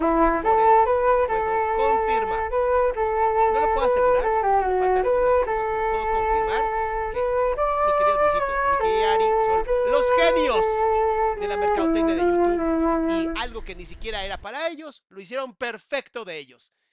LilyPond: \new Staff \with { instrumentName = "flute" } { \time 4/4 \tempo 4 = 143 e'4 a'4 b'4 a'4~ | a'2 b'4 a'4~ | a'4 b'4 a'8 g'8 fis'4 | b'4 a'2.~ |
a'4 b'4 d''2 | cis''4 a'2 b'4~ | b'4 a'2 gis'4 | e'4 f'4 e'2 | }